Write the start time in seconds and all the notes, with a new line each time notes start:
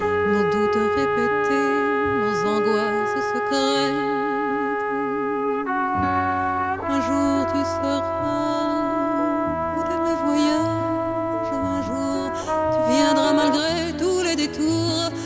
0.00 G#4
5.66 F#4
6.81 E4
12.46 D#4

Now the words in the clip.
nos doutes répétés, nos angoisses secrètes? Jour tu seras au de mes voyages, un jour tu viendras malgré tous les détours.